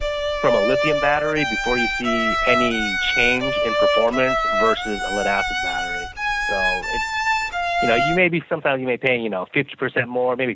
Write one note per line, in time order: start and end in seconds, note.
0.00 1.35 D5
1.35 2.03 G5
2.04 2.71 E5
2.71 3.39 F#5
3.40 4.08 D5
4.12 4.76 E5
4.76 6.12 F#5
6.16 6.82 G#5
6.82 7.50 A5
7.52 8.18 F5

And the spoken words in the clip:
from a lithium battery before you see any change in performance versus a lead acid battery. So it's you know, you may be sometimes you may pay, you know, fifty percent more, maybe